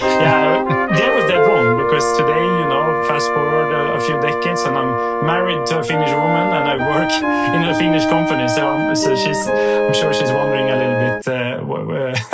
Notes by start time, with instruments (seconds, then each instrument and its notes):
0.00 tuba C4, trombone D#4, horn G4, trumpet C5
0.65 trombone F4, trumpet D5
0.87 trombone G4, horn C5, trumpet D#5
1.06 tuba A#3
1.32 tuba A3, trombone F4, trumpet F5
1.77 tuba A#3, horn A#4, trumpet D5
5.87 trombone D4, trumpet F5
6.77 trombone D#4, tuba D#4, trumpet G5
7.20 tuba D4, trombone F4, trumpet G#5
7.64 trombone D#4, tuba D#4, trumpet G5
9.00 tuba G3, trumpet A#5
9.45 tuba G#3, horn C5, trumpet G#5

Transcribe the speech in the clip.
yeah, that was dead wrong because today, you know, fast forward a, a, few decades, and I'm married to a Finnish woman, and I work in a Finnish company. So, I'm, so she's, I'm sure she's wondering a little bit, uh,